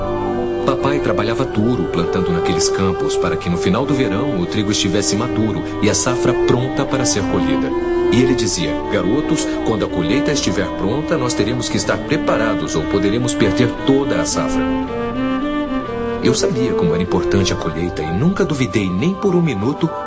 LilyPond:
\new Staff \with { instrumentName = "viola" } { \time 4/4 \tempo 4 = 109 f'2. g'4~ | g'2. d'4 | dis'2. f'4 | dis'8 d'8 c'4 f'4. d'8 |
dis'2 d'4 dis'4~ | dis'2 d'4 dis'4 | d'4 dis'8 d'8 c'4 ais8 c'8 | d'8 c'16 ais8. a16 g16 a4 f4 | }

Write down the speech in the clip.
Papai trabalhava duro plantando naqueles campos para que no final do verão o trigo estivesse maduro e a safra pronta para ser colhida. E ele dizia: Garotos, quando a colheita estiver pronta, nós teremos que estar preparados ou poderemos perder toda a safra. Eu sabia como era importante a colheita e nunca duvidei nem por um minuto